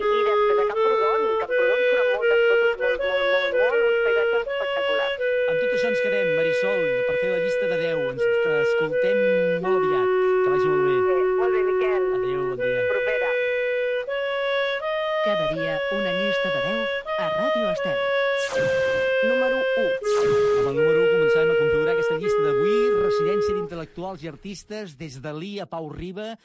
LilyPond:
\new Staff \with { instrumentName = "clarinet" } { \time 4/4 \tempo 4 = 81 gis'4 a'4 b'4 ais'8. b'16 | cis''8. b'16 ais'4 cis''4 b'4~ | b'2. ais'4 | b'4 fis'2.~ |
fis'4 b'2 cis''4 | dis''4 cis''2 dis''4 | cis''4 c''2 gis'4 | ais'2 gis'2 | }